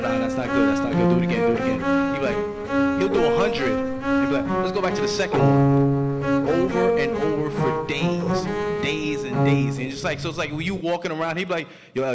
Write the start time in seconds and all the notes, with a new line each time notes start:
0.00 C4
0.46 C#4
0.92 F3
1.33 A#3
1.57 C4
1.80 C#4
2.24 G#3
2.67 C#4
3.15 A#3
3.58 C4
4.01 C#4
4.46 F#3
4.88 G#3
5.37 C#3
6.22 C#4
6.47 C4
6.70 A#3
7.13 G#3
7.58 D#3
8.00 F3
8.27 F#3
8.45 G#3
9.34 C#3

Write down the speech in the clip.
Nah, that's not good. That's not good. Do it again. Do it again. He be like, he'll do a hundred and be like, let's go back to the second one over and over for days, days and days. And just like so, it's like when you walking around, he'd be like, "Yo, Al,